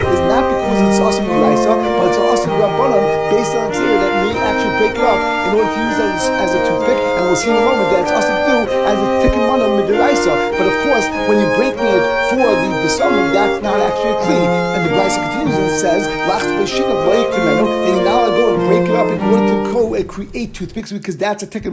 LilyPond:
<<
  \new Staff \with { instrumentName = "violin" } { \time 4/4 \tempo 4 = 97 dis''2. d''4 | dis''2 f''4 g''4 | f''4 g''2 f''4~ | f''4 g''4 dis''2 |
f''4 g''4 gis''4 g''4 | gis''8 g''8 f''4 dis''4 f''4~ | f''4 g''2 dis''4 | f''8 dis''8 d''4 c''4 ais'4 | }
  \new Staff \with { instrumentName = "horn" } { \time 4/4 c''4 ais'4 c''4 ais'4~ | ais'1~ | ais'2 c''2 | ais'8 c''8 d''4 c''2 |
ais'2 c''4 cis''4 | c''8 ais'8 gis'8 ais'8 c''2 | ais'2. c''4~ | c''4. ais'4 a'8 g'4 | }
  \new Staff \with { instrumentName = "saxophone" } { \time 4/4 g'2 f'2 | g'2 f'4 dis'4 | d'4 dis'2. | d'2 g'4 gis'8 g'8 |
f'4 dis'2 ais'4 | dis'4 f'8 g'8 gis'2 | d'4 dis'4. f'8 g'4 | f'2~ f'8 dis'8 d'4 | }
  \new Staff \with { instrumentName = "double bass" } { \time 4/4 c'4 g4 a4 ais4 | dis2 d'4 c'4 | ais4 dis'8 d'8 c'8 ais8 gis4 | ais4 b4 c'2 |
d'4 dis'4 gis4 ais4 | c'4 cis'4 gis4 f4 | ais4 dis4 dis'8 d'8 c'8 ais8 | a4 ais4 f4 g4 | }
>>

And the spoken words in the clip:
is not because it's midraisa, but it's asa based on a that may actually break it up in order to use it as, as a toothpick and we'll see in a moment that it's also to do as a tikkun mana midiraisa. But of course, when you're breaking it for the besamim, that's not actually a kli. And the brisa continues and says, "Lachs of loyik temenu," that you now go and break it up in order to go and uh, create toothpicks because that's a tikkun